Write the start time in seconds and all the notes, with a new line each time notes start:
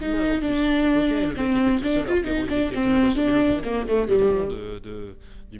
0.00 D#4
0.41 D4
1.36 C4
1.83 D4
2.07 F4
2.24 D#4
2.49 D4
2.74 C4
3.15 D4
3.64 A#3
3.87 A3
4.08 G3